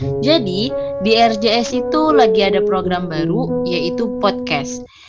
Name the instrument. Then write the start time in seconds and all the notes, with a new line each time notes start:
tuba
0.00 C#3
0.67 C#4
1.72 B3
2.09 A3
2.43 G#3
2.83 F#3
3.14 E3
3.47 B3